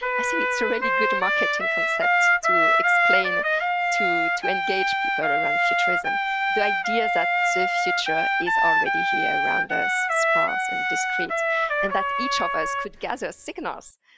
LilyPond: \new Staff \with { instrumentName = "trumpet" } { \time 4/4 \tempo 4 = 149 b'2 c''4 d''4 | e''4 f''4 e''4 f''4 | d''8 dis''8 f''2 g''4~ | g''4 f''2 g''4~ |
g''4 f''2. | g''4 a''4 g''2 | fis''4 e''4 fis''2 | e''4 d''8 cis''2~ cis''8 | }